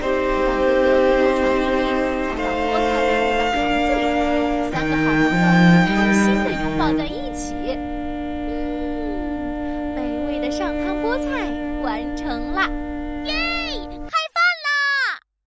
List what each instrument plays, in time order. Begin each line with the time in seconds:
0.00 cello C4, viola D#4, violin G4 C5
2.35 cello A3, violin C5 F5
3.51 cello A#3, viola D4, violin A#4
4.70 cello D#3, viola D#4, violin G5
5.31 cello F3
5.86 cello G3
6.50 cello D#3
7.05 cello A#3, viola D4, violin F5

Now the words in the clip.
皮蛋哥哥和肉肠弟弟跳到菠菜妹妹的盘子里，三个好朋友开心的拥抱在一起。嗯，美味的上汤菠菜完成了！耶，开饭啦！